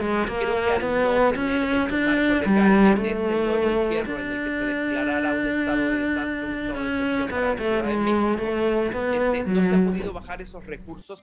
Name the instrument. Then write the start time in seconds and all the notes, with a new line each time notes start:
cello
0.00 G#3
0.27 A#3
0.81 B3
1.35 C#4
1.89 D4
2.45 G3
2.96 A3
4.05 D4
6.75 C#4
7.30 B3
7.58 A3
7.84 G#3
8.38 A3
8.92 B3
9.45 F#3